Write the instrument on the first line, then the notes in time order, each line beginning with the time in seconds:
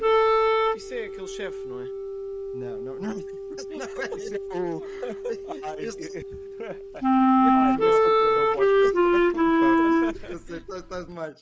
clarinet
0.00 A4
0.74 G4
7.01 C4
7.78 A4
8.57 G4
8.93 F4
9.34 E4